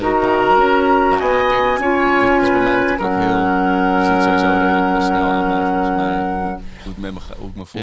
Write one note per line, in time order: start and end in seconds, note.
0.00 0.57 D#4
0.00 1.81 F#4
0.00 1.19 A#4
0.00 1.19 A#5
0.57 1.17 C#4
1.19 1.78 B3
1.19 1.79 D#5
1.19 2.99 G#5
1.78 2.98 C#4
1.78 2.98 F4
1.78 2.41 C#5
2.42 2.98 B4
2.98 6.59 F#3
2.98 6.58 C#4
2.98 6.58 A#4
2.98 6.61 F#5